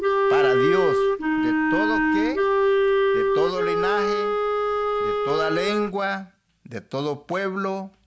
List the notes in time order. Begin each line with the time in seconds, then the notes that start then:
0.00 G4
1.19 D#4
2.34 G4
3.54 G#4